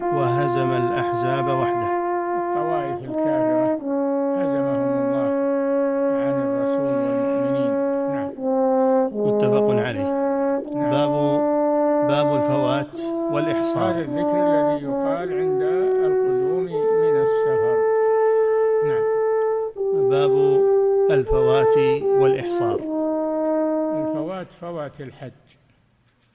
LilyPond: \new Staff \with { instrumentName = "horn" } { \time 4/4 \tempo 4 = 79 f'1 | dis'4 cis'2.~ | cis'2. c'4 | gis4 cis'4 d'2~ |
d'4 e'4. d'4 cis'8 | fis'2 a'2~ | a'2 g'2 | a'4 g'8 f'8 dis'2 | }